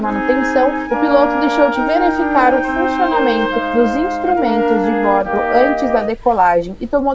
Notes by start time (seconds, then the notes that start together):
0.00 C4 D#4 G#4 G#5
0.89 A#3 D4 A#4
1.74 D#4 G5
2.18 D4
2.62 C4 C5
3.10 A#3
3.49 G#3 F5
4.35 A#3 D4 A#4
4.82 G#4
5.22 D#3 A#3 G4 D#5